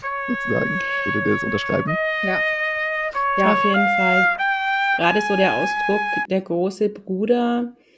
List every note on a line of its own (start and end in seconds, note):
0.02 1.86 C#5
1.86 3.11 D#5
3.13 3.73 C#5
3.73 4.36 F5
4.38 5.01 G5
5.01 6.25 G#5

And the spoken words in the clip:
sozusagen. Würde der das unterschreiben? Ja. Ja, auf jeden Fall gerade so der Ausdruck der große Bruder,